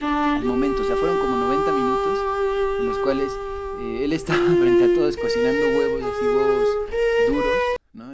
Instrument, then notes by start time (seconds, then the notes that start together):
viola
0.01 D4
0.42 G4
4.28 F4
5.17 A#4
6.01 G#4
6.92 A#4
7.34 B4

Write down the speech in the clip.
al momento. O sea, fueron como 90 minutos en los cuales eh, él estaba frente a todos cocinando huevos, así huevos duros, ¿no?